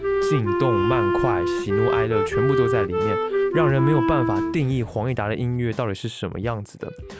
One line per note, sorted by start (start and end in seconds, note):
0.00 0.41 G4
0.43 1.66 F4
1.66 2.07 G4
2.08 2.28 A4
2.31 2.89 G4
2.89 3.30 A4
3.30 3.51 G4
3.51 3.71 F4
3.73 4.56 E4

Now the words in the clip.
静动、慢快、喜怒哀乐全部都在里面，让人没有办法定义黄义达的音乐到底是什么样子的。